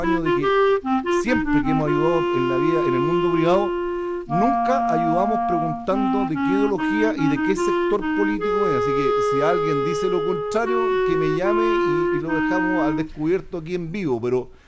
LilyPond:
\new Staff \with { instrumentName = "clarinet" } { \time 4/4 \tempo 4 = 147 e'8 f'8 g'4 c'8 f'8 dis'8 d'8 | c'8 f'2.~ f'8~ | f'2~ f'8 ais4.~ | ais2~ ais8 c'4 cis'8~ |
cis'8 dis'4 cis'8 dis'8 f'4 dis'8~ | dis'8 gis'2.~ gis'8~ | gis'2 fis'2 | f'2 dis'2 | }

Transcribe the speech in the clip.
años de que siempre que hemos ayudado en la vida, en el mundo privado, nunca ayudamos preguntando de qué ideología y de qué sector político es. Así que si alguien dice lo contrario, que me llame y, y lo dejamos al descubierto aquí en vivo, pero